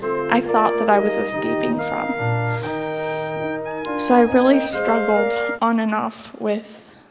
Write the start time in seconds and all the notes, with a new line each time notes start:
0.00 A3 C4 F4 C5
0.43 A#3 D5
0.87 G3 D#4 D#5
1.31 D#3 D#4 G4
1.76 A#3 A#4 F5
2.17 A#2 D4
2.61 D#3 D#4 G5
3.40 D#4
3.64 G#5
3.84 D4 F4
4.26 C4 D#4 D#5
4.48 A#3 G5
4.72 G#3 C5 F5
5.14 A#3 A#4 D5